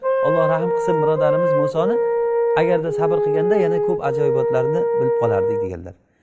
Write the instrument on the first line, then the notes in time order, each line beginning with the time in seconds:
horn
0.02 C5
0.59 A#4
1.15 C5
1.74 A#4
2.85 G#4
4.02 A#4